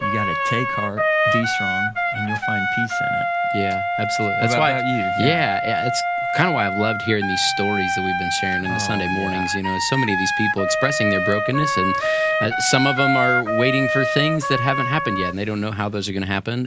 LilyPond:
\new Staff \with { instrumentName = "trumpet" } { \time 4/4 \tempo 4 = 125 cis''2 dis''4 fis''4 | f''8 fis''16 gis''16 fis''4 f''2~ | f''1~ | f''2. g''4~ |
g''2 gis''2 | ais''4 gis''4 dis''2 | cis''4 dis''4 fis''4 f''4 | dis''2 cis''2 | }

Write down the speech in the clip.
You got to take heart, be strong, and you'll find peace in it. Yeah, absolutely. That's why you. Yeah. yeah, yeah. It's kind of why I've loved hearing these stories that we've been sharing in the oh, Sunday mornings. Yeah. You know, so many of these people expressing their brokenness, and uh, some of them are waiting for things that haven't happened yet, and they don't know how those are going to happen.